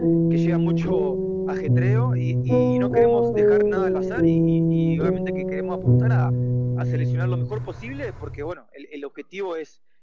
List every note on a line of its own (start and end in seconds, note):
0.00 0.83 E3
0.86 1.67 F#3
1.67 2.49 B2
2.49 2.91 B3
2.93 3.33 A#3
3.33 3.73 G#3
3.73 4.15 F#3
4.16 5.00 E3
5.01 5.84 F#3
5.85 7.52 B2